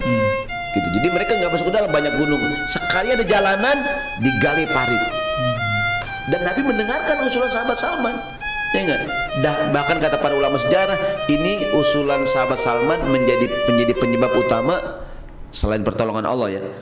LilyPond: \new Staff \with { instrumentName = "violin" } { \time 4/4 \tempo 4 = 129 c''4 f''2. | fis''2 f''8 fis''8 gis''4~ | gis''4 g''4 f''4 dis''4 | f''4 g''2.~ |
g''2 gis''4 g''8 f''8 | dis''4 f''8 dis''8 d''2 | dis''4 d''4 c''4 ais'4 | c''4 d''4 c''2 | }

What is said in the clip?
Hmm. Gitu. Jadi mereka nggak masuk ke dalam banyak gunung. Sekali ada jalanan digali parit. Dan Nabi mendengarkan usulan sahabat Salman. Ya enggak? Dah, bahkan kata para ulama sejarah, ini usulan sahabat Salman menjadi menjadi penyebab utama selain pertolongan Allah ya,